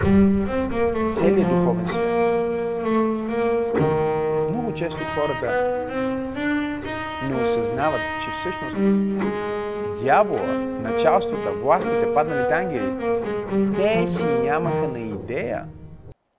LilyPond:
\new Staff \with { instrumentName = "double bass" } { \time 4/4 \tempo 4 = 127 g4 c'8 ais8 a8 g8 f4 | ais2 a4 ais4 | dis2~ dis8 dis'4 b8~ | b8 c'4 d'4 dis'4 ais8~ |
ais8 dis'2 g4 gis8~ | gis2 c'4 ais4 | gis4 ais4 b4 c'8 ais8 | gis8 g8 gis8 f8 ais4 dis4 | }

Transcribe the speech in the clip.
целият духовен свят. Много често хората не осъзнават, че всъщност дявола, началствата, властите, падналите ангели, те си нямаха на идея,